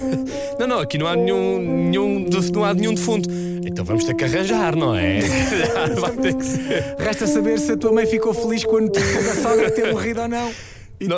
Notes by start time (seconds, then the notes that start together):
0.00 C4
0.30 C#4
1.10 A#3
1.66 C4
2.20 F3
3.88 E4
4.48 F4
4.73 E4
4.98 D4
5.27 C4
5.59 A#3
6.16 C4
6.65 C#4
7.23 D4
7.82 A3
8.34 A#3
8.62 A3
8.88 G3
9.46 A3